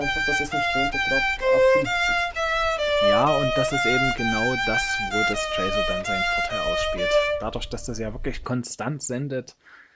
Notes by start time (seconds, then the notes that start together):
0.00 G5
0.51 F5
0.91 G5
1.40 C5
1.84 F5
2.35 E5
2.78 D5
3.26 D#5
3.70 F5
4.17 G5
5.10 F5
5.33 D#5
6.04 F5
6.49 D#5
6.97 D5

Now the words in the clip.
einfach, dass es nicht runterdroppt auf 50. Ja, und das ist eben genau das, wo das Tracer dann seinen Vorteil ausspielt. Dadurch, dass das ja wirklich konstant sendet,